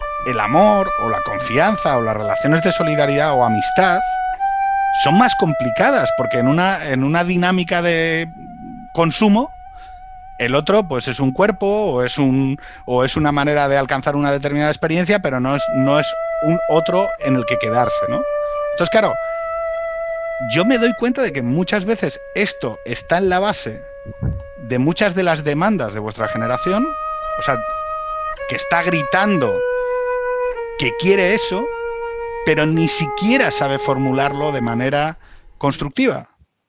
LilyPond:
\new Staff \with { instrumentName = "flute" } { \time 4/4 \tempo 4 = 55 d''2 e''4 fis''4 | g''4 e''4 fis''2~ | fis''1~ | fis''2~ fis''16 e''4. d''16~ |
d''4~ d''16 e''2 cis''8.~ | cis''1 | dis''2 cis''4 b'4 | ais'2 gis'2 | }